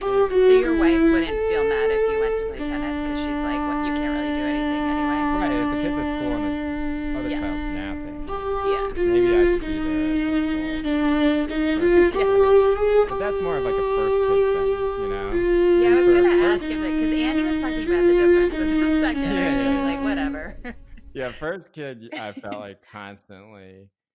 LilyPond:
\new Staff \with { instrumentName = "viola" } { \time 4/4 \tempo 4 = 94 g'8 fis'8 e'4 a'2 | d'1~ | d'1~ | d'4 g'4 f'4 dis'4~ |
dis'4 d'4 dis'8 f'8 g'4 | gis'8 g'2.~ g'8 | f'2 dis'2 | f'4 dis'4 cis'2 | }